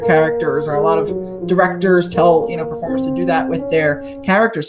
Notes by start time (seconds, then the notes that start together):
0.01 A#3
0.70 G#3
1.07 F#3
1.40 F3
2.14 A#3
2.87 C4
3.58 C#4